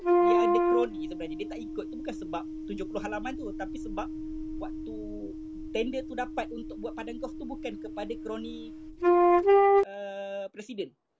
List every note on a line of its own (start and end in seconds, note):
0.00 0.85 F4
0.85 8.98 D#4
8.98 9.41 F4
9.42 9.83 G4